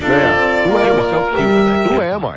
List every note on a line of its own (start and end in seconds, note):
0.00 0.34 D4
0.00 1.33 F4
0.00 0.68 A4
0.00 1.32 D5
0.34 0.67 C4
0.67 1.34 A#3
0.67 1.99 A#4
1.33 1.99 G3
1.33 1.99 G4
1.33 1.99 E5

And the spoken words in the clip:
Yeah. Who am I? he was I? so cute with that. Who am on.